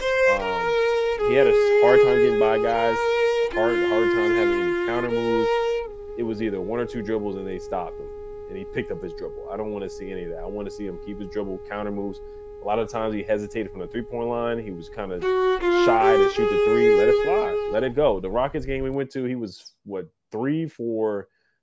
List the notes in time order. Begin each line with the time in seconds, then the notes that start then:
0.00 C5
0.39 A#4
1.17 G#4
2.73 A#4
3.52 F4
5.08 A#4
5.86 G#4
15.22 F#4
15.61 F4
16.00 G4
16.35 G#4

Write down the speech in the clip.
Um, he had a hard time getting by guys hard hard time having any counter moves. It was either one or two dribbles and they stopped him and he picked up his dribble. I don't want to see any of that. I want to see him keep his dribble, counter moves. A lot of times he hesitated from the three point line. He was kind of shy to shoot the three. Let it fly. Let it go. The Rockets game we went to, he was what three for